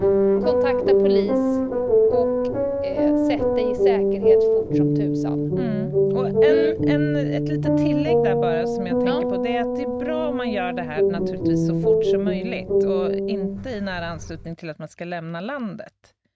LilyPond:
\new Staff \with { instrumentName = "tuba" } { \time 4/4 \tempo 4 = 142 g4 b4 g4 c'4 | b8 a8 b4 cis'4 d'4 | b4 g4 a4 d4~ | d4 fis4 g4 a4 |
d2 d'4 ais4~ | ais4 b2.~ | b2 g8 fis8 e4 | a8 g8 fis4 g2 | }